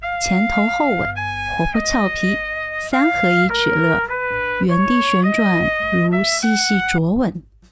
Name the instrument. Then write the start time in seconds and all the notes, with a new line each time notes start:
trumpet
0.02 F5
1.15 G#5
1.74 D#5
2.92 F5
3.49 A#4
4.08 B4
4.68 C#5
5.22 D#5
6.11 E5
6.42 F#5